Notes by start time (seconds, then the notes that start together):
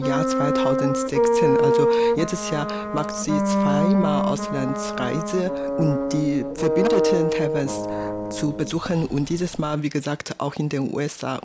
0.00 C4
1.14 A#3
2.16 G#3
3.27 G3
4.36 G#3
5.43 C#3
6.56 D#3
7.63 G#2